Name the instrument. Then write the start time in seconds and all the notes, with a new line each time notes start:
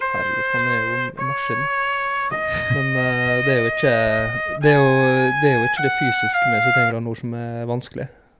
trumpet
0.00 C5
1.17 C#5
2.30 D#5
4.61 G#5
5.76 F#5
6.34 F5